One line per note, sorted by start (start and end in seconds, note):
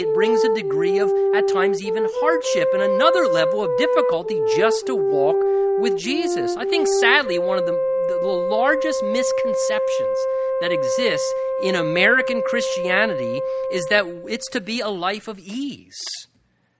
0.00 0.60 A4
0.60 1.80 G4
1.83 2.13 A4
2.13 2.42 B4
2.42 3.61 C5
3.61 4.21 B4
4.22 4.81 A4
4.81 6.01 G4
6.03 6.59 F4
6.59 7.19 G4
7.23 14.43 C5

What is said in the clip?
It brings a degree of, at times, even hardship and another level of difficulty just to walk with Jesus. I think, sadly, one of the, the largest misconceptions that exists in American Christianity is that it's to be a life of ease